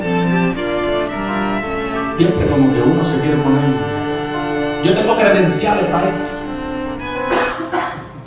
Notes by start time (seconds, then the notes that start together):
0.00 F3 C4 A4 A5
0.30 G4
0.54 A#3 D4 F4 D5
0.85 A3
1.08 A#4 E5
1.14 G3
1.61 A3 C#4 A4
2.15 D3 D4 F#5
5.94 D4
6.45 C4
6.99 B3 B4 G#5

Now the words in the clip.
Siempre como que uno se quiere poner. Yo tengo credenciales para esto.